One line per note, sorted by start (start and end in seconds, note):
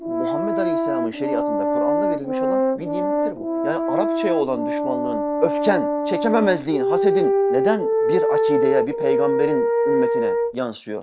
0.00 1.11 E4
1.12 2.22 D4
2.22 2.78 C4
2.79 3.34 D4
3.35 4.46 E4
4.47 6.69 D4
6.69 7.77 G4
7.77 8.88 A4
8.89 10.55 A#4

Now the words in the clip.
Muhammed Aleyhisselam'ın şeriatında, Kur'an'da verilmiş olan bir nimettir bu. Yani Arapçaya olan düşmanlığın, öfken, çekememezliğin, hasedin neden bir akideye, bir peygamberin ümmetine yansıyor?